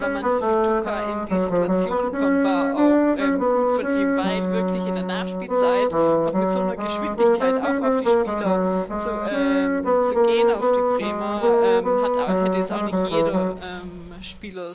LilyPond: \new Staff \with { instrumentName = "bassoon" } { \time 4/4 \tempo 4 = 142 cis'8 b8 a4 gis4 fis8 f8 | fis8 b8 cis'4. d'4 cis'8 | b4 cis'4 fis2~ | fis4 b4 e4 fis4 |
gis4 ais8 c'8 cis'8 c'8 ais8 gis8 | fis4 gis4 cis'4~ cis'16 b8. | ais4 b4 gis4 ais4 | b4 fis4 gis8 fis8 e8 fis8 | }